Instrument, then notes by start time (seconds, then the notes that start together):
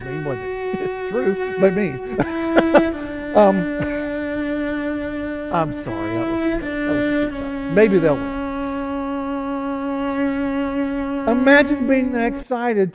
cello
0.00 F#4
2.21 E4
2.92 D4
5.87 E4
6.61 D4
7.30 C#4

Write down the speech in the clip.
mean, wasn't it? True, but mean. um, I'm sorry. That was, that, was, that was a cheap shot. Maybe they'll win. Imagine being excited